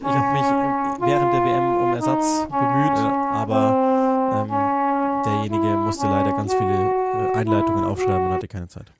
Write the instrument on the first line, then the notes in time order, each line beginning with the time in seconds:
saxophone
0.01 C#4
0.97 F4
1.97 D#4
2.48 C#4
3.47 C4
4.46 C#4
5.47 E4
5.94 C#4
6.44 F#4
7.42 E4
7.93 F#4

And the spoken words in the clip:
Ich habe mich während der WM um Ersatz bemüht, Ja. aber ähm, derjenige musste leider ganz viele äh, Einleitungen aufschreiben und hatte keine Zeit.